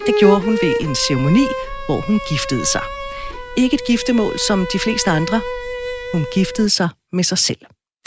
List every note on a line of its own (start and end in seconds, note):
0.00 0.40 G#4
0.41 0.83 A#4
0.84 1.64 C5
1.64 3.31 C#5
3.33 6.66 B4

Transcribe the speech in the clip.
Det gjorde hun ved en ceremoni, hvor hun giftede sig. Ikke et giftemål som de fleste andre. Hun giftede sig med sig selv.